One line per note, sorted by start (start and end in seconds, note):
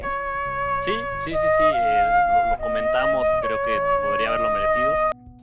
0.02 1.30 C#5
1.31 1.71 D#5
1.71 2.57 F5
2.58 3.42 D#5
3.42 4.26 C#5
4.26 5.12 D#5